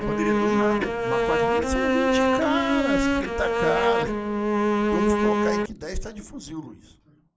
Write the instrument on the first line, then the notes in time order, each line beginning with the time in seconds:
cello
0.00 G#3
0.84 A#3
1.62 C4
2.42 C#4
3.25 A#3
4.06 G#3